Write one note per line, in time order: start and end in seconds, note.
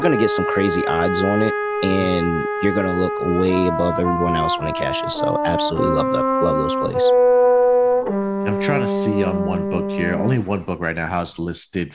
0.00 3.46 G#4
3.47 4.03 E4
4.03 4.59 F4
4.59 5.16 E4
5.16 5.73 D4
5.75 6.91 C4
6.91 8.06 B3
8.08 10.38 G3